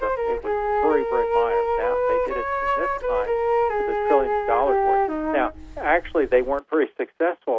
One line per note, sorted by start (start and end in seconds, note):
0.00 0.16 C5
0.16 0.39 A#4
0.43 0.89 G#4
0.89 1.81 A#4
1.81 2.28 B4
2.29 2.99 C#5
3.01 3.25 B4
3.25 3.69 A#4
3.69 4.63 G#4
4.64 5.08 G4
5.08 5.55 D#4